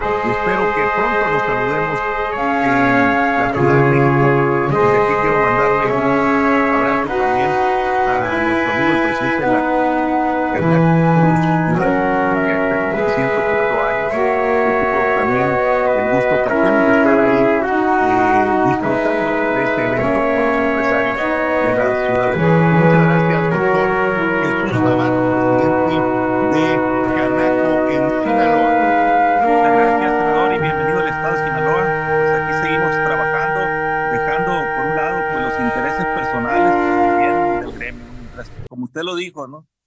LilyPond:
<<
  \new Staff \with { instrumentName = "flute" } { \time 4/4 \tempo 4 = 51 dis''2 f''4 cis''4 | dis''4 e''4 fis''4 gis''4 | fis''4 gis''4 fis''8 e''4.~ | e''4 dis''4 e''4 fis''4 |
e''2 dis''4 cis''4~ | cis''4 b'2 dis''4 | f''4. fis''8 g''2~ | g''2. f''4 | }
  \new Staff \with { instrumentName = "trumpet" } { \time 4/4 c''2 cis''4 gis'4 | c''4 cis''4 b'2~ | b'2 ais'4 b'4 | cis''4. b'8 ais'8 gis'8 fis'4 |
b'4 cis''4. b'4. | ais'4 fis'2. | b'4 ais'2.~ | ais'1 | }
  \new Staff \with { instrumentName = "saxophone" } { \time 4/4 gis'2. f'4 | gis'2 fis'4 e'4 | dis'4 e'8 dis'8 cis'4 gis'4 | fis'2 e'4 dis'4~ |
dis'4 cis'4 dis'8 fis'8 gis'4 | fis'8 e'8 dis'2.~ | dis'4 d'4 dis'2~ | dis'2. f'4 | }
  \new Staff \with { instrumentName = "double bass" } { \time 4/4 gis2 cis'4 cis4 | gis4 cis'4 dis'4 e'4 | b4 e4 fis4 gis4 | ais4 b4 cis'4 dis'4 |
gis4 ais4 b4 e4 | fis4 b,2 b4 | ais8 gis8 ais4 dis2~ | dis2 dis'4 d'4 | }
>>